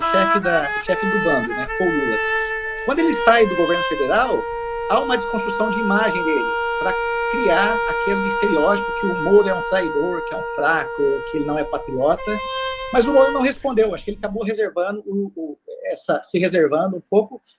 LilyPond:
\new Staff \with { instrumentName = "oboe" } { \time 4/4 \tempo 4 = 143 e'4 fis'8 gis'8 a'4. gis'8 | a'2. ais'4 | c''2 ais'2~ | ais'1~ |
ais'1~ | ais'1~ | ais'1~ | ais'4 c''2 ais'4 | }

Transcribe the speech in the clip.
chefe da o chefe do bando, né, que foi o Lula. Quando ele sai do governo federal, há uma desconstrução de imagem dele criar aquele estereótipo que o Moro é um traidor, que é um fraco, que ele não é patriota. Mas o Moro não respondeu. Acho que ele acabou reservando o, o, essa, se reservando um pouco